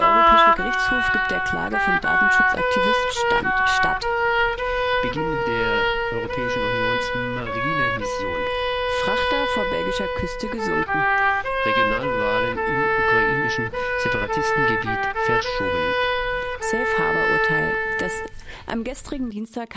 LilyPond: \new Staff \with { instrumentName = "oboe" } { \time 4/4 \tempo 4 = 105 e'4 fis'2 g'8 fis'8~ | fis'8 b'4 ais'8 fis'4 ais'4 | b'4 ais'2 b'4~ | b'4 cis''4 b'2~ |
b'2~ b'8 a'8 g'4 | c''4 b'4 a'2 | b'4 a'4 g'8 a'8 b'4~ | b'4 a'2. | }